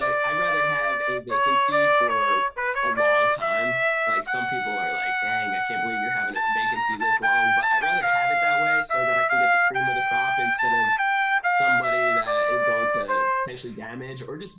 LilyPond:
\new Staff \with { instrumentName = "trumpet" } { \time 4/4 \tempo 4 = 142 d''2. cis''4 | d''4 cis''4 b'8 cis''8 d''4 | e''2 fis''2~ | fis''2. a''4 |
ais''8 a''8 g''4 a''8 g''8 f''4~ | f''4 e''4 f''4 g''4~ | g''4 a''4 g''4 f''4 | e''4 d''2 c''4 | }